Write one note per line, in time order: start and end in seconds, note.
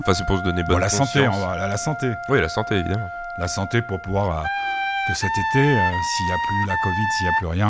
0.00 4.43 F5
4.43 5.17 G5
5.21 5.92 A5
5.92 6.66 A#5
6.68 7.42 A5